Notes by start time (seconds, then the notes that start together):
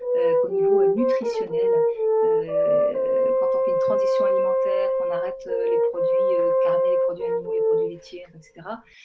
0.00 B4
0.48 G4
0.96 C5
1.22 A#4
1.34 A4
1.49 A#4
1.95 A4
2.47 D5
2.94 C5
5.47 A#4
5.93 C5
7.19 A#4
7.44 A4